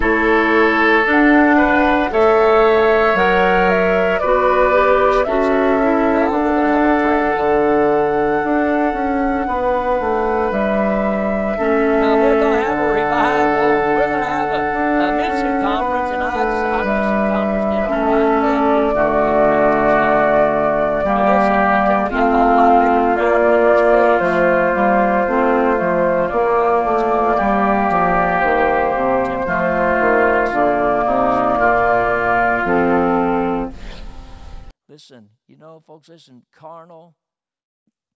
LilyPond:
<<
  \new Staff \with { instrumentName = "flute" } { \time 4/4 \tempo 4 = 57 cis''4 fis''4 e''4 fis''8 e''8 | d''4 e''4 fis''2~ | fis''2 e''2 | fis''1 |
e''4. d''2~ d''8~ | d''4 f''4 d''4 c''4~ | c''4 d''2 c''4~ | c''4 d''2 a'4 | }
  \new Staff \with { instrumentName = "oboe" } { \time 4/4 a'4. b'8 cis''2 | b'4 a'2.~ | a'4 b'2 a'4~ | a'2. b'4~ |
b'4 a'4 fis'2 | g'4 f'2.~ | f'2 g'2 | f'4. dis'8 f'2 | }
  \new Staff \with { instrumentName = "clarinet" } { \time 4/4 e'4 d'4 a'4 ais'4 | fis'8 g'8 fis'8 e'8 d'2~ | d'2. cis'4 | d'1~ |
d'4 cis'4 a2 | ais4 c'4 ais4 a8 ais8 | c'8 a8 ais2. | a4 ais2 c'4 | }
  \new Staff \with { instrumentName = "bassoon" } { \time 4/4 a4 d'4 a4 fis4 | b4 cis'4 d'4 d4 | d'8 cis'8 b8 a8 g4 a4 | d2 d'8 cis'8 b8 a8 |
g4 a4 d2 | g4 a4 ais4 f8 g8 | a8 f8 ais8 a8 g8 f8 dis8 c8 | f8 dis8 d8 c8 ais,4 f4 | }
>>